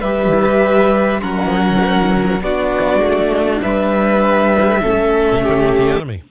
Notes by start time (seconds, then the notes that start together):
0.00 G3 G4 B4 E5
1.21 F#3 C#4 A#4 F#5
2.41 B3 D4 F#4 D5
3.01 A3
3.61 G3 B4 E5
4.82 A3 C#4 A4
5.42 G4